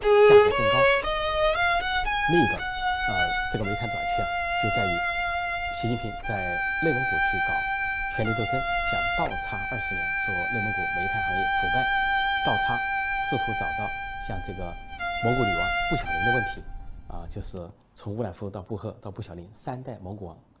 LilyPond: \new Staff \with { instrumentName = "violin" } { \time 4/4 \tempo 4 = 116 gis'4 cis''4 dis''4 f''8 fis''8 | gis''4 fis''2 f''4~ | f''1 | g''1 |
f''2 g''2~ | g''1~ | g''1~ | g''4 f''2 g''4 | }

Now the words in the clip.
价格更高。另一个。呃，这个煤炭短缺啊，就在于习近平在内蒙古去搞权力斗争，想倒插二十年，说内蒙古煤炭行业腐败，倒插，试图找到像这个蒙古女王布小林的问题，啊，就是从乌兰夫到布赫到布小林三代蒙古王，